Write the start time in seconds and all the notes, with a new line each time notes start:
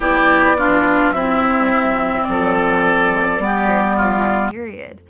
0.00 B3 E4 G4 D5
0.57 D4 F4
1.11 C4 E4 E5
2.23 F3 D5
2.29 A4
3.39 G3 B3 G4
3.96 F4